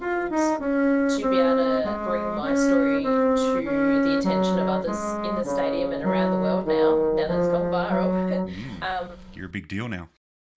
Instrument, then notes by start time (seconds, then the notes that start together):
bassoon
0.00 F4
0.30 D#4
0.59 C#4
1.21 C4
1.83 G#3
2.41 C#4
3.02 C4
3.63 C#4
4.23 F#3
4.86 G#3
5.43 C#3
6.03 F#3
6.64 D#3
7.28 F3
7.88 F#3